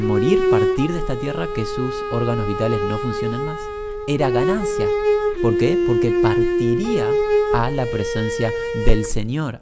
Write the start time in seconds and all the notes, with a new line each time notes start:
0.00 F#4
0.77 G#4
4.19 F#4
4.58 G#4
5.35 F4
6.84 G#4
7.61 A#4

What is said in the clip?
morir, partir de esta tierra, que sus órganos vitales no funcionen más, era ganancia. ¿Por qué? Porque partiría a la presencia del Señor,